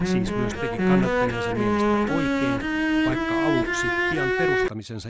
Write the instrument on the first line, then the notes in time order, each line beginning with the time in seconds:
cello
0.00 F#3
0.27 G#3
0.54 A#3
0.78 F#3
1.03 B3
1.30 A#3
1.55 G#3
2.07 C#4
2.60 D#4
3.13 E4
3.65 F4
4.15 F#4